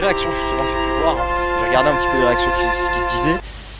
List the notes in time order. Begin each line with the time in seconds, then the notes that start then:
0.00 E4 G4 C5 A#5
1.16 F4 A5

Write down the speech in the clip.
réactions justement que j'ai pu voir, hein. j'ai regardé un petit peu les réactions qui, se disaient,